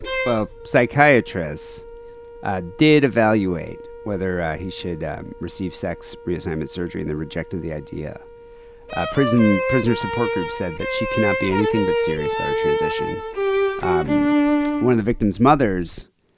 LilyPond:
\new Staff \with { instrumentName = "violin" } { \time 4/4 \tempo 4 = 128 c''4 ais'2.~ | ais'1~ | ais'1~ | ais'1~ |
ais'2. dis''8 d''8 | c''4 ais'2 c''4~ | c''8 ais'16 a'16 ais'4 a'2~ | a'8 g'4 fis'8 d'2 | }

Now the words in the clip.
Well, psychiatrists uh, did evaluate whether uh, he should um, receive sex reassignment surgery, and then rejected the idea. Uh, prison prisoner support group said that she cannot be anything but serious about her transition. Um, one of the victim's mothers